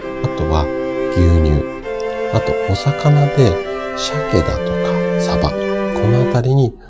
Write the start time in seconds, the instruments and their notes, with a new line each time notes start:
0.00 cello C3, viola E4, violin G4 C5
1.82 cello A3, viola A4, violin C5 F5
2.73 cello B3, viola G4, violin D5
3.64 cello C4, violin E5
4.08 viola A4, violin C5
4.33 viola A#4
4.55 cello F3, viola A4, violin D5
5.46 cello G3, viola G4, violin B4
5.91 viola F4